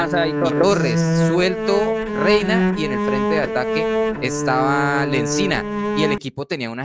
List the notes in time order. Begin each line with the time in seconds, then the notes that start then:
0.00 D3
0.70 E3
1.39 A3
2.07 G#3
2.42 F#3
2.73 G#3
3.45 A3
4.15 D3
5.53 G#3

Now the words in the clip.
Maza y y Torres. Torres. suelto Reina y en el frente de ataque estaba Lencina y el equipo tenía una